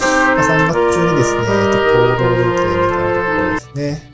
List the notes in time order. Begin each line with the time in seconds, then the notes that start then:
0.00 C4 D#4 G4 C5
0.36 A4
0.70 A#3 F4 A#4 D5
1.10 G#3
1.45 G3 G4 D#5
1.83 D#3
2.17 F3 F4 C5
2.89 A4
3.25 D#4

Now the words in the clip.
まあ、3月中にですね、えっと、行動予定みたいなところですね。